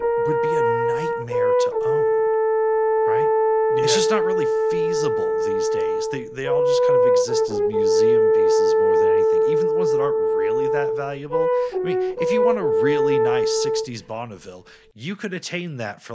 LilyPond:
\new Staff \with { instrumentName = "horn" } { \time 4/4 \tempo 4 = 138 ais'2. b'4 | a'1~ | a'1~ | a'2~ a'8. b'4~ b'16~ |
b'8. a'8 gis'8 a'2~ a'16~ | a'1~ | a'2 b'4 fis'4 | b'4 a'2. | }